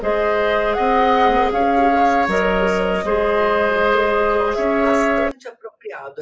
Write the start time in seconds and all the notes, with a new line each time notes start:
0.00 G#3 G#4 C5 D#5
0.73 C4 D#5 F#5
1.52 C#4 C#5 F5
2.27 F#3 A#4 D#5
3.03 G#3 G#4 C5
4.54 C#4 C#5 E5